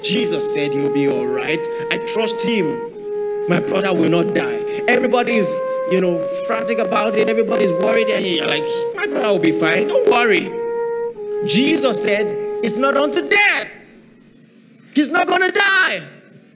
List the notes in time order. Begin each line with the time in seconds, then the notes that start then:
0.00 G#4
1.44 A#4
2.92 G#4
5.28 C5
6.03 C#5
7.47 C5
8.23 A#4
8.99 G#4
10.42 A#4
11.15 G#4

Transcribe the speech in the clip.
Jesus said you'll be all right. I trust him. My brother will not die. Everybody is, you know, frantic about it. Everybody's worried. And you're like, my brother will be fine. Don't worry. Jesus said, it's not unto death. He's not going to die.